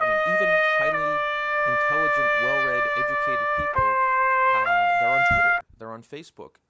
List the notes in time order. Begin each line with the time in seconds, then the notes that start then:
0.00 D#5
0.92 D5
3.75 C5
4.65 F5